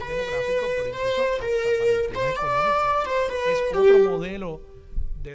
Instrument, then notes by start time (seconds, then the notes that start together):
viola
0.00 B4
0.93 C5
1.41 A#4
2.14 C5
2.36 D5
3.05 C5
3.29 B4
3.73 G4